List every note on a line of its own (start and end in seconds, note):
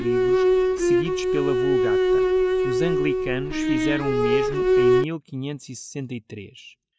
0.00 0.78 F#4
0.79 1.04 F4
1.04 3.50 F#4
3.50 4.00 D#4
4.00 4.52 G#4
4.53 5.04 F#4